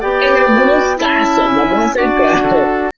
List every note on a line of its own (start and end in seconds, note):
0.00 0.99 B3
0.00 0.50 G4
0.00 0.97 D5
0.00 0.97 G5
0.52 0.96 F#4
0.96 1.96 C#4
0.96 1.92 E4
0.96 1.94 E5
0.96 1.47 A5
1.47 1.95 G#5
1.94 2.91 D4
1.94 2.91 F#4
1.94 2.43 D5
1.94 2.91 F#5
2.43 2.91 A4